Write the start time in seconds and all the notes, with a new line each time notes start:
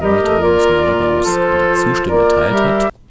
0.00 G3 G4 A#4 D#5
0.22 A3
0.40 A#3 F4 D5
0.84 A#2
1.23 F3 A4 C5
2.08 A#3 A#4 D5
2.48 G3 G4 E5